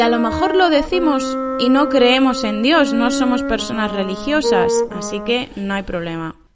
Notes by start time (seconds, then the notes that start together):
0.00 D#4
0.90 C4
2.70 C#4
3.56 G#3
4.41 A#3
4.89 G#3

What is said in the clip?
a lo mejor lo decimos y no creemos en Dios, no somos personas religiosas, así que no hay problema.